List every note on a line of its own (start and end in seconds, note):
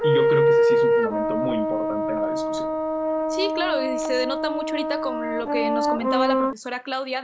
0.00 1.09 A#4
1.10 5.45 D#4
5.45 6.00 D4
6.00 6.53 C4